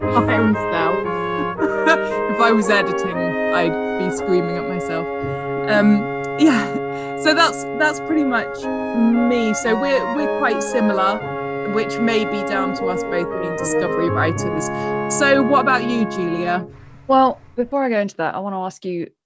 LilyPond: <<
  \new Staff \with { instrumentName = "trumpet" } { \time 4/4 \tempo 4 = 115 gis'8 ais'8 c''4 cis''4 ais'4 | c''4 cis''4 dis''4 fis''4 | f''1~ | f''1~ |
f''8 gis''4 f''4 ais''4 gis''8~ | gis''4 fis''8 f''2~ f''8~ | f''4. dis''4. cis''4~ | cis''1 | }
  \new Staff \with { instrumentName = "horn" } { \time 4/4 dis'4 gis'2 ais'4~ | ais'8 gis'8 g'4 gis'2~ | gis'1~ | gis'1~ |
gis'2~ gis'8 cis''4.~ | cis''8 c''4 gis'2~ gis'8~ | gis'8 ais'2~ ais'8 gis'16 fis'16 f'8~ | f'1 | }
  \new Staff \with { instrumentName = "trombone" } { \time 4/4 c'8 cis'8 dis'4 f'4 dis'4~ | dis'4 cis'4 dis'2 | cis'1~ | cis'1~ |
cis'8 dis'4 cis'4 fis'8 f'8 dis'8 | cis'8 dis'4 cis'2~ cis'8~ | cis'2 c'16 ais16 c'4 gis8~ | gis1 | }
  \new Staff \with { instrumentName = "tuba" } { \time 4/4 gis,4 gis8 g8 f4 g4 | gis4 ais4 c'2 | cis'2 cis2~ | cis2.~ cis8 cis'8~ |
cis'8 c'4 cis'4 fis4 gis8~ | gis4. cis2 cis'8 | c'8 ais8 gis8 fis8 dis8 gis8 gis,8 cis8~ | cis1 | }
>>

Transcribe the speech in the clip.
times now. If i was editing i'd be screaming at myself. Um yeah so that's that's pretty much me. So we're we're quite similar which may be down to us both being discovery writers. So, what about you, Julia? Well, before I go into that, I want to ask you